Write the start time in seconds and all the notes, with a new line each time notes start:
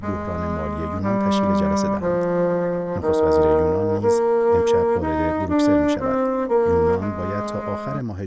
0.02 G#3
1.02 G3
2.00 F3
3.00 D#3
4.01 A#3
5.00 D#4
5.48 D4
6.00 C4
6.48 A#3
7.00 G#3